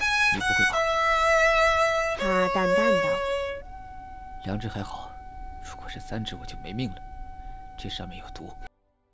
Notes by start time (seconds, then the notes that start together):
0.00 G#5
0.40 F#5
0.73 E5
2.18 C#5
3.61 F#5